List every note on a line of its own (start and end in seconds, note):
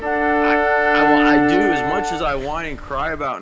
0.00 2.22 D4
0.00 2.23 D4
0.00 2.23 A4
0.00 2.25 F#5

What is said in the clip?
I I I do as much as I whine and cry about